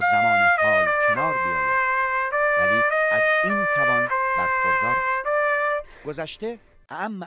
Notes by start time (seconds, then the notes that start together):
0.00 F5
0.57 D#5
0.86 D5
1.16 C5
2.31 D5
2.90 D#5
3.49 D5
4.10 C5
5.24 D5